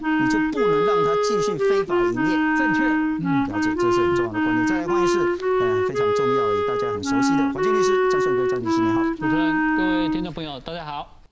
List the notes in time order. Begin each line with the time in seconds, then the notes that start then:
0.00 D#4
0.53 G#4
1.57 G4
1.87 F4
2.13 D#4
3.20 C#4
3.49 D#4
3.75 F4
4.29 D#4
4.84 F4
5.38 F#4
5.91 G#4
7.01 C#4
7.54 F#4
8.61 E4
9.18 D#4